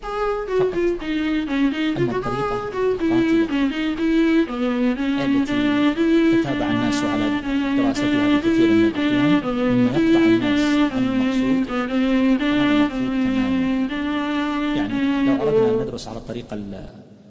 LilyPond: \new Staff \with { instrumentName = "viola" } { \time 4/4 \tempo 4 = 121 gis'4 fis'8 f'8 dis'4 cis'8 dis'8 | f'16 fis'16 gis'4 fis'8 e'4 cis'8 dis'8 | e'4 b4 cis'4 d'4 | e'4 d'2 cis'4 |
d'4 e'4 d'4 b4 | e'4 d'4 c'4. b8 | c'4 d'4 c'2 | d'2 cis'4 a4 | }